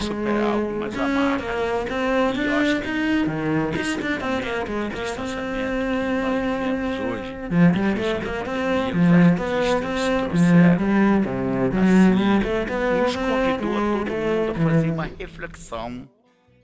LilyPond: \new Staff \with { instrumentName = "cello" } { \time 4/4 \tempo 4 = 128 gis2 cis'4 ais4 | c'4 d'4 dis'4 dis4 | dis'8 d'8 c'8 ais8 gis8 ais8 c'4~ | c'1 |
f8 g8 a8 ais8 c'4 f4 | b4 c'4 f4 g4 | c4 fis4 g8 a8 b4 | c'4 gis4 a4 e4 | }